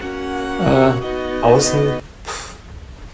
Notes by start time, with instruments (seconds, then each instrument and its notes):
0.00 cello A#3, viola C#4, violin F#4 F#5
1.01 cello B3, viola D#4, violin D#5